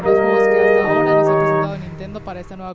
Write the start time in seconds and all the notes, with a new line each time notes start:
0.00 G3 A#3 A#4 D#5
0.44 G#4
0.84 D#3 D#4 G4
1.26 C#5